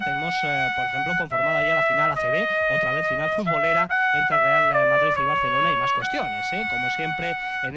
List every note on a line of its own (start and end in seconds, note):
0.00 1.28 F#5
1.30 2.15 E5
2.15 3.43 D#5
3.45 3.87 E5
3.89 4.30 F#5
4.30 4.73 E5
4.73 5.15 D5
5.15 6.01 C#5
6.01 7.72 F#5